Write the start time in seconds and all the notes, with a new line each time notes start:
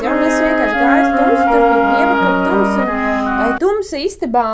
0.00 C4 D#4 G#4 D#5
0.72 C#4 F5
1.11 C4
1.46 A#3 A#4
1.82 G#3
2.15 F#3 D#5
2.50 G3
2.86 G#3 C4 G#4
3.25 F#4